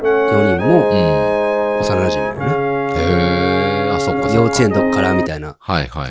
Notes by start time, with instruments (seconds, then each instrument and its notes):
0.00 tuba A3, trombone C#4, horn C#5, trumpet F#5
0.58 tuba G#3, trombone D#4, horn C5, trumpet G#5
2.35 tuba C#3, trombone C#4, horn G#4, trumpet F5
4.13 tuba C#4
4.70 tuba C4, trombone D#4, trumpet D#5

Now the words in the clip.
4人もうん。幼馴染だよね。へえ、あ、そっかそっか。幼稚園どっからみたいなはいはいはい。